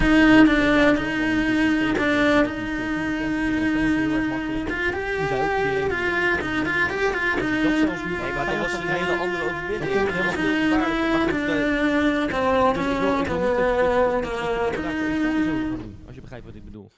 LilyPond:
\new Staff \with { instrumentName = "cello" } { \time 4/4 \tempo 4 = 122 dis'4 d'4 dis'2 | d'4 dis'2.~ | dis'4. f'8 g'2 | f'4 dis'8 f'8 g'8 f'8 dis'4 |
f'1 | g'8 f'8 dis'4 e'4 d'4~ | d'4 c'4 cis'4 b4~ | b4 ais4 dis'2 | }